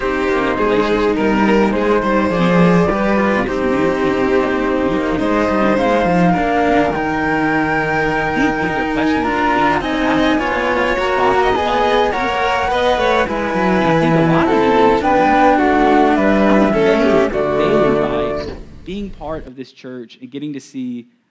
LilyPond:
<<
  \new Staff \with { instrumentName = "flute" } { \time 4/4 \tempo 4 = 104 c''2 ais'4 c''4 | d''2 c''2~ | c''4 dis''4 f''2 | g''2.~ g''8 gis''8 |
ais''4 gis''2 ais''4 | gis''4 fis''2 gis''4~ | gis''4 a''4 g''4 fis''4 | e''2 d''2 | }
  \new Staff \with { instrumentName = "violin" } { \time 4/4 g'4 gis'4 ais'4 gis'8 c''8~ | c''4 b'4 g'2~ | g'4 c''2 ais'4~ | ais'1~ |
ais'4 dis''4 cis''4.~ cis''16 dis''16~ | dis''4 cis''4 dis''8 cis''8 b'4~ | b'4 a'4 b'4 fis'4 | b'4 a'8 g'8 fis'2 | }
  \new Staff \with { instrumentName = "cello" } { \time 4/4 dis'1 | gis'4 g'8 f'8 dis'2~ | dis'2. d'4 | dis'1 |
f'4 dis'4 f'4 fis'4 | gis'4 ais'4 b'4 e'4~ | e'2 d'2~ | d'4 cis'4 a2 | }
  \new Staff \with { instrumentName = "cello" } { \time 4/4 c'8 ais8 gis4 g4 gis8 g8 | f4 g4 c'2~ | c'8 ais8 gis8 g8 gis8 f8 ais4 | dis2. dis'4 |
d'4 c'4 b4 ais4 | b4 ais4 b8 a8 gis8 fis8 | e4 c'4 b4 a4 | g4 a4 d2 | }
>>